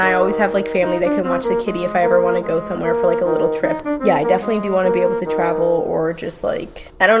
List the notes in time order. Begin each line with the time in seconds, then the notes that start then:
0.00 D#3
0.81 D#4
1.04 D4
1.23 C4
1.43 A#3
1.65 G#3
2.01 A#3
2.40 G#3
2.82 A#3
3.24 D#3
3.61 D#4
3.84 D4
3.99 C4
4.22 A#3
4.40 G#3
4.82 A#3
5.24 D#3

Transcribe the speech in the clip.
I always have like family that can watch the kitty if I ever want to go somewhere for like a little trip. Yeah, I definitely do want to be able to travel or just like I don't